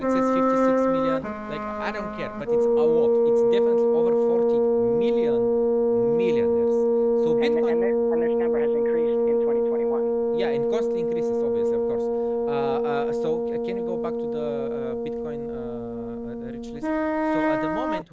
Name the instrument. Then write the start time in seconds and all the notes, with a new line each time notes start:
bassoon
0.00 C4
1.23 G#3
2.44 A#3
16.81 D#4